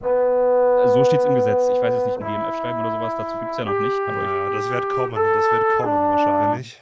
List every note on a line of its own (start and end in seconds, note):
0.02 2.21 B3
2.21 3.66 E4
3.66 5.12 G4
5.15 5.84 A4
5.84 6.57 D4